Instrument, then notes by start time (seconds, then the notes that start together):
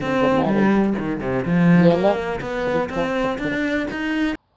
cello
0.00 C4
0.45 G3
0.98 D#3
1.20 C3
1.45 F3
1.91 A#3
2.40 B3
2.89 C4
3.38 D4
3.90 D#4